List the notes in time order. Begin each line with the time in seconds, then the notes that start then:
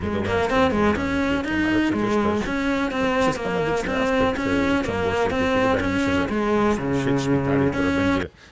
0.02 G#3
0.25 A#3
0.50 C4
0.71 G#3
0.96 C#4
1.44 D#4
1.92 G#3
2.45 C#4
2.91 C4
3.35 A#3
3.86 C4
4.36 C#4
4.84 A#3
5.30 C4
5.80 C#4
6.29 G#3
6.77 C#3
7.73 C#4